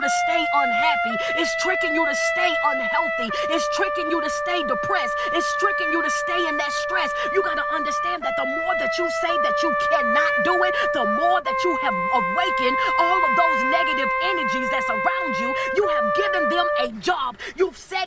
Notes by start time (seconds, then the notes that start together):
0.00 F5
1.09 E5
3.29 D5
8.21 E5
9.28 D5
11.44 C5
15.82 D5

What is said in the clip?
to stay unhappy. It's tricking you to stay unhealthy. It's tricking you to stay depressed. It's tricking you to stay in that stress. You got to understand that the more that you say that you cannot do it, the more that you have awakened all of those negative energies that's around you. You have given them a job. You've said